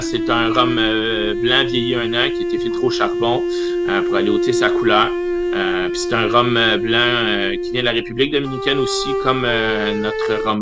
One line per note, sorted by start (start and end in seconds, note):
0.00 1.05 E4
1.07 8.44 F4
8.44 9.47 G4
9.47 10.53 A4